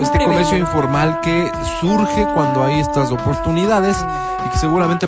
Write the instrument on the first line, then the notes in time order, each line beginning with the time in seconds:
trombone
0.00 D4
0.59 E4
1.86 D4
3.13 E4
3.75 F#4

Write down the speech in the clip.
este comercio informal que surge cuando hay estas oportunidades y que seguramente